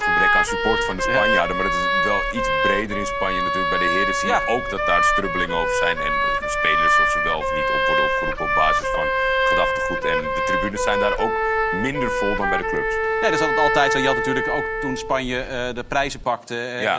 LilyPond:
\new Staff \with { instrumentName = "oboe" } { \time 4/4 \tempo 4 = 126 gis'4 ais'4 c''4 cis''4~ | cis''4 c''4 cis''2~ | cis''2 d''4 cis''8 b'8~ | b'8 cis''4 d''2 c''8~ |
c''4. d''4 c''4.~ | c''4 b'8 c''4 b'4 a'8~ | a'4 b'4 g'8 a'4.~ | a'1 | }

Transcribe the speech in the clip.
gebrek aan support van de Spanjaarden. Maar dat is wel iets breder in Spanje natuurlijk. Bij de heren zie je ook dat daar strubbelingen over zijn. En eh, spelers of ze wel of niet op worden opgeroepen op basis van gedachtegoed. En de tribunes zijn daar ook minder vol dan bij de clubs. Nee, dat is altijd- altijd zo. Je had natuurlijk ook toen Spanje eh, de prijzen pakte, Ja.